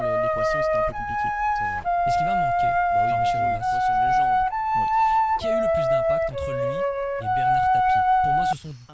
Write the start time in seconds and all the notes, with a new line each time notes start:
0.00 D#5
0.92 G#5
1.84 F5
3.59 F#5
4.49 A5
5.40 E5
6.32 C#5
7.20 F#5